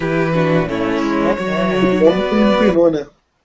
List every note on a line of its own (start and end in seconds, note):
0.00 0.68 E3
0.00 0.32 E4
0.00 0.33 G4
0.00 0.68 B4
0.33 0.67 D4
0.33 0.69 F#4
0.67 1.02 A3
0.67 1.36 C#4
0.67 1.36 E4
0.67 2.04 C#5
1.02 1.36 G#3
1.36 2.07 F#3
1.36 2.74 F#4
1.36 2.05 C#5
2.04 2.74 B3
2.04 2.74 B4
2.04 2.73 D5